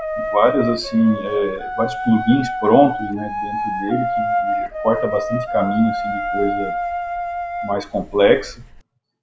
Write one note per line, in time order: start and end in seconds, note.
0.00 0.78 D#5
0.82 1.57 C#5
1.57 3.13 F#5
3.15 3.89 G#5
3.89 4.67 F5
4.71 5.45 D#5
5.45 7.79 F5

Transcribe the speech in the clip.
várias assim, é, vários plugins prontos, né, dentro dele que corta bastante caminho assim de coisa mais complexa.